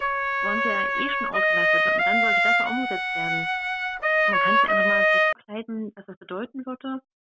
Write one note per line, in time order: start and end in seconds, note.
0.00 1.32 C#5
1.32 1.98 D#5
1.98 2.65 F5
2.65 3.98 F#5
4.02 4.32 D#5
4.32 4.66 C#5
4.67 5.33 D#5